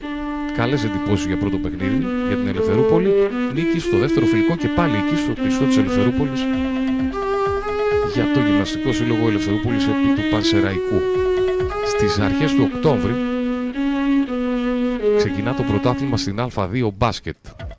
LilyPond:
\new Staff \with { instrumentName = "viola" } { \time 4/4 \tempo 4 = 118 d'2.~ d'8 c'8 | b4 a4 g8 b8 e'8 f'8 | e'4 d'4. c'4 b8 | c'2 g'4 gis'4 |
d'4 dis'2 cis'4 | dis'8 e'8 fis'2 gis'4 | cis'4 b2 cis'4 | b4. gis8 cis'2 | }